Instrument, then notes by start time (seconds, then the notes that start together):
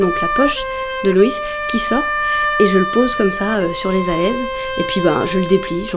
oboe
0.00 D5
0.55 C5
1.17 D5
3.59 C5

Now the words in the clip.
donc la poche de Loïs, qui sort et je le pose comme ça euh, sur les alaises. Et puis ben je le déplie, je